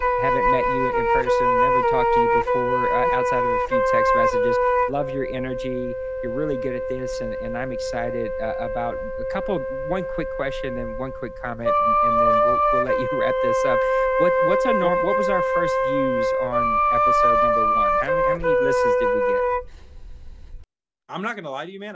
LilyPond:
\new Staff \with { instrumentName = "flute" } { \time 4/4 \tempo 4 = 98 b'4. ais'8 b'4 ais'4 | b'2 c''4 b'4 | c''1~ | c''1~ |
c''2. d''4~ | d''4 c''2.~ | c''2. d''4~ | d''4. c''8 b'2 | }